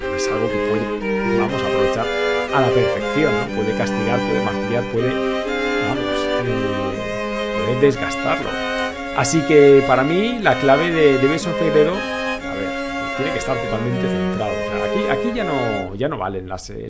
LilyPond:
<<
  \new Staff \with { instrumentName = "violin" } { \time 4/4 \tempo 4 = 121 c''2 ais'4 dis''4 | f''4 dis''8 d''8 f''4 g''4~ | g''2 dis''4 f''4 | d''4 dis''2. |
f''4 fis''4 f''2~ | f''4 fis''4 f''4 dis''4 | gis''4 f''2. | dis''2. f''4 | }
  \new Staff \with { instrumentName = "violin" } { \time 4/4 g'4 gis'4 ais'4 c''4 | d''4 c''2 b'4~ | b'2 g'4 gis'4 | g'2 c''2 |
cis''4 dis''4 cis''2~ | cis''4 dis''4 cis''4 c''4 | dis''4 cis''2.~ | cis''4 c''2 cis''4 | }
  \new Staff \with { instrumentName = "viola" } { \time 4/4 dis'2~ dis'8 f'8 g'4 | gis'4 g'4 gis'4 d'4~ | d'2 c'4 d'4~ | d'4 c'8 dis'8 gis'2~ |
gis'1~ | gis'1~ | gis'2. ais'4~ | ais'4 gis'2. | }
  \new Staff \with { instrumentName = "cello" } { \time 4/4 c'8 ais8 gis4 g4 c'4 | b4 c'8 ais8 gis4 g4~ | g2 c'2 | b4 c'4 gis2 |
cis'4 c'4 cis'2~ | cis'4 c'4 cis'4 gis4 | c'4 cis'4. c'8 ais8 gis8 | fis4 gis2 cis'4 | }
>>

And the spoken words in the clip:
es algo que puede, vamos, aprovechar a la perfección, ¿no? Puede castigar, puede martillar, puede, vamos, puede desgastarlo. Así que para mí la clave de, de Beson Fegredo, a ver, eh, tiene que estar totalmente centrado. O sea, aquí, aquí ya, no, ya no valen las, eh,